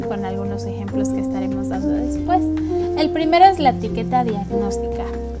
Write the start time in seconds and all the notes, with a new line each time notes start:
0.00 A#3
0.91 C4
1.80 D4
2.25 D#4
2.67 F4
3.57 F3
4.49 A#3